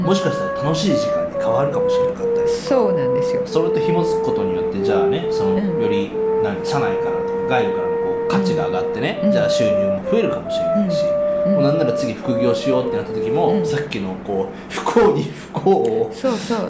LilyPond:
\new Staff \with { instrumentName = "horn" } { \time 4/4 \tempo 4 = 138 cis''2 d''4 cis''4 | b'4 ais'4 b'2 | a'2. g'4 | a'4 ais'4 a'4 ais'4~ |
ais'1~ | ais'4 d''2 c''8 d''8 | e''4 d''2. | cis''4 d''8 ais'8 a'2 | }